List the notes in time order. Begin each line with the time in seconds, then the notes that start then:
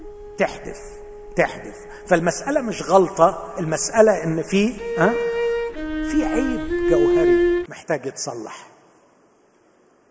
0.00 G#4
4.78 A#4
5.74 D#4
6.69 F4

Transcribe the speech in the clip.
تحدث تحدث فالمسألة مش غلطة المسألة إن في ها؟ في عيب جوهري محتاج يتصلح.